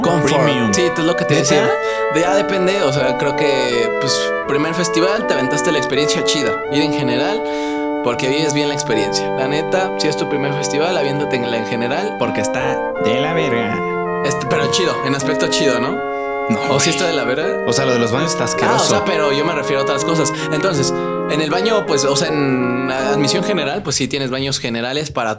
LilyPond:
<<
  \new Staff \with { instrumentName = "trumpet" } { \time 4/4 \tempo 4 = 81 d''2 e''4 fis''4~ | fis''4 e''8 d''8 cis''4 d''4 | e''4 fis''2. | g''1~ |
g''4. f''4. dis''8 cis''8~ | cis''8 dis''4 f''2 dis''8~ | dis''8 cis''4 c''4 cis''8 c''8 ais'8 | gis'4 ais'8 gis'8 fis'8 f'8 dis'4 | }
  \new Staff \with { instrumentName = "horn" } { \time 4/4 a'4 b'8 d''4 cis''8 d''4~ | d''8 cis''8 b'4 a'4 fis'4 | a'1 | b'1~ |
b'8 c''4. ais'8 a'4 ais'8~ | ais'8 gis'2. ais'8~ | ais'4. gis'2 fis'8 | f'8 dis'8 cis'2 c'4 | }
  \new Staff \with { instrumentName = "trombone" } { \time 4/4 fis'2 a'2 | d'4 e'2 d'4 | cis'4 d'2.~ | d'1~ |
d'8 dis'8 d'8 c'4 f'4.~ | f'8 dis'4 cis'2 ais8~ | ais8 dis'2. cis'8 | c'4 ais8 c'8 cis'4 gis4 | }
  \new Staff \with { instrumentName = "tuba" } { \time 4/4 d'8 cis'8 b4 a4 d'8 cis'8 | b8 a8 gis4 a4 b4 | a4 d'2 d4 | g1~ |
g8 c'8 ais8 a8 g8 f4 ais8~ | ais8 c'4 cis'2 g8~ | g8 f8 g8 gis4. dis4 | f4 fis8 gis8 ais8 fis8 gis8 fis8 | }
>>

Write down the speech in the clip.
Comfort. Premium. Sí, es lo que te decía. De ya depende. O sea, creo que, pues, primer festival, te aventaste la experiencia chida. Ir en general, porque vives bien la experiencia. La neta, si es tu primer festival, aviéntate en la en general. Porque está de la verga. Este, pero chido, en aspecto chido, ¿no? No. ¿O si está de la verga? O sea, lo de los baños está Ah, asqueroso. o sea, pero yo me refiero a otras cosas. Entonces, en el baño, pues, o sea, en admisión general, pues sí tienes baños generales para